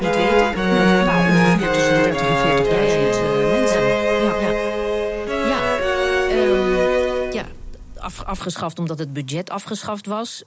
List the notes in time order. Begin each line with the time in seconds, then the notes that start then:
0.00 G#3 G#4 B4 F5
0.53 F#3 A#4 C#5 F#5
1.06 F3 G#4 G#5
1.31 A#4
1.58 D#3 C5 F#5
2.11 C#3 C#5 F5
2.63 G#3 C5 D#5
5.27 C#4 C#5 E5
5.52 B3
5.80 A#3 F#4 F#5
6.32 B3 B4 D#5